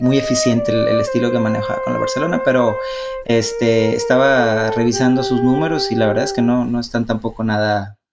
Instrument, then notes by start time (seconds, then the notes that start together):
flute
0.00 D#5
0.56 D5
1.06 C5
3.27 A#4
4.34 A4
4.91 G4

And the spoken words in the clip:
muy eficiente el, estilo que manejaba con el Barcelona, pero este, estaba revisando sus números y la verdad es que no, no están tampoco nada,